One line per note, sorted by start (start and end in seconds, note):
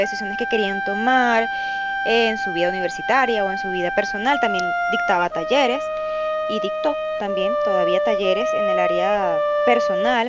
0.00 4.29 G5
4.29 5.26 F5
5.30 7.23 D#5
7.24 8.21 D5
8.21 9.18 D#5
9.18 10.14 D5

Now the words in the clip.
decisiones que querían tomar en su vida universitaria o en su vida personal. También dictaba talleres y dictó también todavía talleres en el área personal.